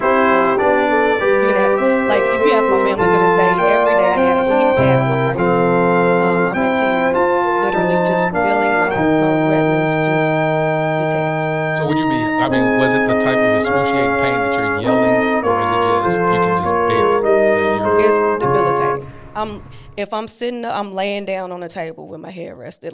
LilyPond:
<<
  \new Staff \with { instrumentName = "trumpet" } { \time 4/4 \tempo 4 = 101 c''4 d''2 e''4~ | e''4 a''4 g''8 a''16 ais''16 g''4~ | g''4 f''2 g''4 | a''2 f''4 g''4~ |
g''1 | ais''4 gis''4 dis''4 f''4~ | f''4 dis''4 cis''4 c''4 | cis''4 dis''4 c''4 cis''4 | }
  \new Staff \with { instrumentName = "horn" } { \time 4/4 g'4. a'8 b'4 c''4~ | c''8 ais'8 a'4 d''4 c''4~ | c''8 ais'8 a'2 c''4~ | c''8 ais'8 c''4 ais'2~ |
ais'1~ | ais'4 gis'2.~ | gis'4 a'4 ais'4 a'4 | ais'2 gis'2 | }
  \new Staff \with { instrumentName = "trombone" } { \time 4/4 e'4 d'4 g'2 | c'4 f'2~ f'8 d'8 | e'4 c'2 e'4 | f'4 dis'4 d'4 dis'4~ |
dis'1~ | dis'2. cis'4~ | cis'4 dis'4 f'2~ | f'4 dis'2 f'4 | }
  \new Staff \with { instrumentName = "tuba" } { \time 4/4 c'4 b4 g4 c'8 ais8 | a8 g8 f4 ais4 c'4 | c4 f2 c'4 | f'4 f4 ais4 dis4~ |
dis1 | dis'4 c'2 cis'4~ | cis'4 c'4 ais4 f4 | ais8 gis8 g4 gis4 cis4 | }
>>